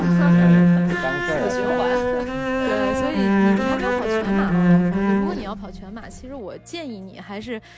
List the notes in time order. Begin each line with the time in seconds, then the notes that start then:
0.00 F3
0.91 F4
1.38 B3
2.27 C4
3.13 G3
3.57 C4
3.80 B3
4.02 A3
4.25 G3
4.49 F3
4.92 G3